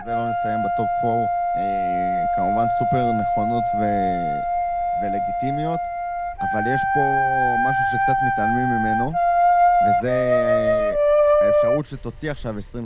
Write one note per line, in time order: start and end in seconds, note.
0.00 6.36 F5
6.37 9.10 G5
9.12 10.02 F5
10.03 10.91 D#5
10.91 11.82 D5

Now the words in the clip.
זה לא נסיים בטופ 4, אה, כמובן סופר נכונות ו- ולגיטימיות, אבל יש פה משהו שקצת מתעלמים ממנו, וזה אה, האפשרות שתוציא עכשיו